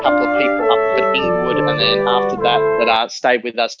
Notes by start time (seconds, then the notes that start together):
0.00 D4 F4 D5 F5
0.34 G4
0.58 A3 A4 C#5 E5
0.91 G3
1.18 F3 D5
1.50 D3 C5
1.78 G3 G4 B4
2.09 F#4
2.37 A3 E4 A4 C5